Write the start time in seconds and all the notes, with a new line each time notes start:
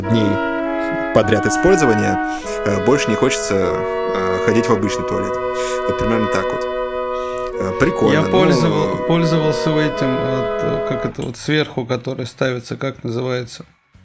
0.00 C#4 E4 A#4 E5
0.64 G#4
1.18 D#4 F#4 F#5
2.40 G#3 G#4 B4 E5
3.60 A#3 F#4 C#5
4.80 B3 B4 D#5
7.51 A#3 C#5
8.70 B3 B4 D#5
9.32 A#3
9.90 G#3 G#4 E5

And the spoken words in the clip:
дней подряд использования больше не хочется ходить в обычный туалет. Вот примерно так вот. Э, прикольно. Я пользовал, но... пользовался этим, как это вот сверху, который ставится, как называется?